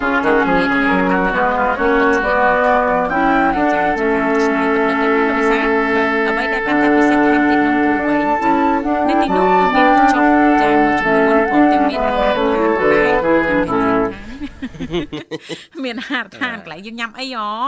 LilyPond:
<<
  \new Staff \with { instrumentName = "flute" } { \time 4/4 \tempo 4 = 136 gis'2 ais'4 b'4 | cis''4 d''2 g''4 | fis''4 e''2.~ | e''2. fis''4~ |
fis''2~ fis''16 a''4.~ a''16 | fis''8 g''8 a''4 g''4 fis''4~ | fis''4 e''4 fis''4 e''8 d''8 | cis''4 b'2 a'4 | }
  \new Staff \with { instrumentName = "oboe" } { \time 4/4 f'8 fis'8 gis'4. fis'4 f'8 | fis'2. e'4 | a'1~ | a'1~ |
a'1~ | a'4 d''2 a'4~ | a'2. b'4~ | b'8 a'4. gis'4 e'4 | }
  \new Staff \with { instrumentName = "clarinet" } { \time 4/4 cis'2. b4 | cis'4 b2 e'4 | d'4 cis'2.~ | cis'2. d'4~ |
d'2. e'4 | d'8 e'8 fis'4 d'2~ | d'4 cis'4 d'8 cis'8 b4 | cis'8 e'8 fis'8 b8 e'8 d'8 cis'4 | }
  \new Staff \with { instrumentName = "bassoon" } { \time 4/4 cis8 dis8 f8 cis8 fis4 gis4 | ais4 b2 cis'4 | d'4 a2.~ | a2. d4~ |
d2 d'4 cis'4 | d'4 fis4 b8 cis'8 d'4 | d4 a4 d'4 gis4 | a4 d4 e4 a,4 | }
>>